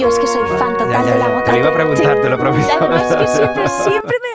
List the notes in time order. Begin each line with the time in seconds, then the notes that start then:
0.00 A#3 F4 A#4 C#5
0.49 F#3 F#4
0.94 B3 B4 D#5
1.45 A#3
1.90 G#3 G#4
2.35 D#4 F#4 A#4 F#5
2.60 C#4
2.86 B3 D#5 G#5
3.54 C#4 F4 C#5
3.82 G#4